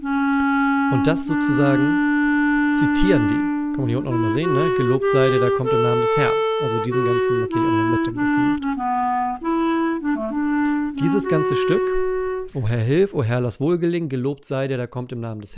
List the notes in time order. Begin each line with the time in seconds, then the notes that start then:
0.00 C#4
1.25 D4
4.07 E4
4.40 F#4
4.98 G4
5.62 A4
6.88 F#4
7.48 E4
8.13 D4
8.59 C#4
8.75 B3
9.41 E4
10.00 D4
10.15 A3
10.30 D4
10.92 C#4
11.22 F#4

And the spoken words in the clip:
Und das sozusagen zitieren die. Kann man hier unten auch nochmal sehen, ne? Gelobt sei der, da kommt im Namen des Herrn. Also diesen ganzen markiere ich auch nochmal mit, damit das Sinn macht. Dieses ganze Stück O Herr, hilf, o Herr, lass wohlgelingen, gelobt sei der, der kommt im Namen des